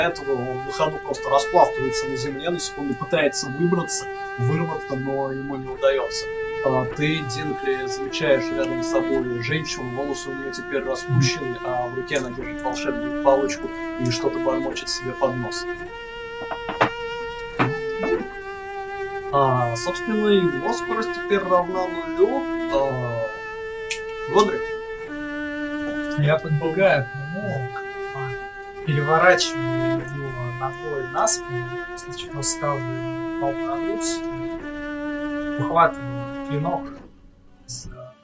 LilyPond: \new Staff \with { instrumentName = "cello" } { \time 4/4 \tempo 4 = 52 g'4 a'4 g'2~ | g'4 a'4 g'4 e'4 | f'2~ f'8. d'4 e'16~ | e'8. f'4 ais'4. a'8 g'16~ |
g'8. f'2 e'4 a'16~ | a'4.~ a'16 d'4 g'4~ g'16~ | g'4 f'8 e'8 f'2 | e'2 d'4 cis'4 | }